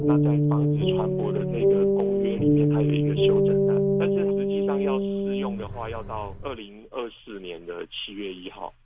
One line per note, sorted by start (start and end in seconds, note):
0.00 0.79 D3
0.80 1.59 F#3
1.59 2.38 G3
2.38 3.16 D3
3.16 5.53 G3